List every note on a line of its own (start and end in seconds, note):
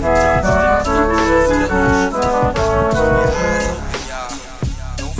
0.00 0.41 E3
0.00 0.43 B3
0.00 0.42 G#4
0.00 0.42 E5
0.41 0.62 F#3
0.41 0.62 A3
0.41 0.83 F#4
0.41 0.84 D5
0.62 0.85 G#3
0.62 0.83 B3
0.83 1.26 A3
0.83 0.94 C#4
0.83 1.04 E4
0.83 1.26 C#5
0.94 1.05 D4
1.06 1.45 E4
1.06 1.49 A4
1.26 1.69 E3
1.26 1.68 B4
1.45 1.66 D4
1.45 1.68 G#4
1.68 2.11 F#3
1.68 2.12 C#4
1.68 2.10 F#4
1.68 2.10 A4
2.10 2.52 G#3
2.10 2.54 B3
2.10 2.31 E4
2.10 2.52 B4
2.31 2.52 D4
2.52 2.94 A3
2.52 3.34 A3
2.52 2.93 C#4
2.52 2.93 C#5
2.93 3.37 D#3
2.93 3.33 F#4
2.93 3.77 B4
3.33 3.78 F3
3.33 3.76 G#3
3.33 3.75 G#4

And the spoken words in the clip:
Touchdown dans le voisinage. Keep your eyes open, y'all. Don't